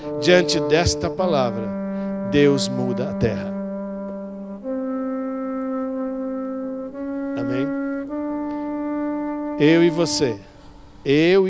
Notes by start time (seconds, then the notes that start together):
0.00 D3
1.16 G3
4.60 C4
6.90 C#4
8.07 D4